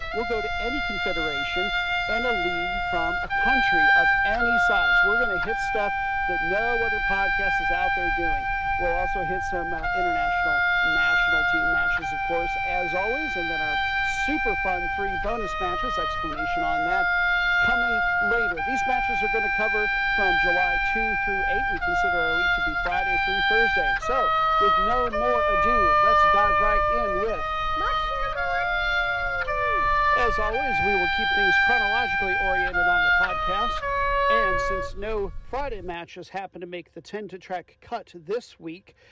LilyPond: \new Staff \with { instrumentName = "oboe" } { \time 4/4 \tempo 4 = 55 f''2. g''4 | f''4 g''2.~ | g''4 f''2 g''4~ | g''2 dis''4 f''4~ |
f''4 g''2. | f''4 g''4 dis''4 d''4~ | d''4 dis''4 f''4 d''4 | g''2 f''8 dis''8 cis''4 | }